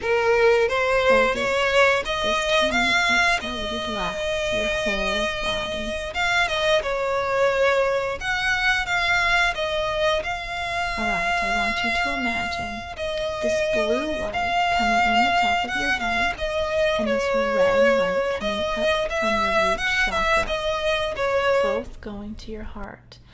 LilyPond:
\new Staff \with { instrumentName = "violin" } { \time 4/4 \tempo 4 = 88 ais'4 c''4 cis''4 dis''4 | f''4 dis''2.~ | dis''4 f''8 dis''8 cis''2 | fis''4 f''4 dis''4 f''4~ |
f''2. dis''4~ | dis''4 f''2 fis''8 f''8 | dis''4 cis''2 dis''4 | e''4 fis''8 e''8 dis''4 cis''4 | }